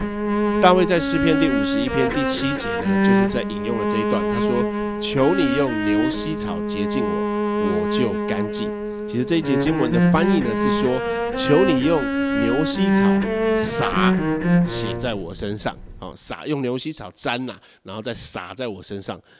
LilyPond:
\new Staff \with { instrumentName = "cello" } { \time 4/4 \tempo 4 = 127 gis2 cis'2 | ais8 c'8 cis'8 ais8 g4 gis4~ | gis2. cis'4 | dis'4 gis2.~ |
gis1 | cis8 dis8 f8 g8 gis4 ais4 | c'4 cis'2 g4 | a4 ais8 fis8 dis8 f8 ais,4 | }